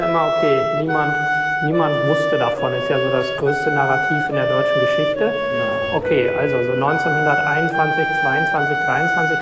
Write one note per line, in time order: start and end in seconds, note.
0.00 0.85 E5
0.87 1.71 F#5
1.71 2.56 D5
2.56 3.41 C#5
3.45 4.31 F#5
4.31 5.14 D5
5.14 6.00 C#5
6.01 6.86 B4
6.86 7.71 F#5
7.71 8.57 G5
8.57 9.41 F#5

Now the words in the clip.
immer, okay, niemand, niemand wusste davon, ist ja so das größte Narrativ in der deutschen Geschichte. Okay, also so 1921, 22, 23